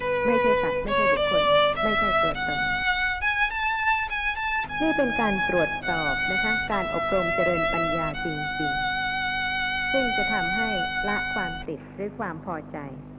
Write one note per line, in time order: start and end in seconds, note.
0.00 0.85 B4
0.87 1.16 C#5
1.16 1.74 D5
1.76 2.34 E5
2.34 3.21 F#5
3.21 3.50 G#5
3.50 4.08 A5
4.09 4.36 G#5
4.36 4.65 A5
4.68 5.81 G#5
5.81 6.69 F#5
6.71 8.13 E5
8.13 11.63 F#5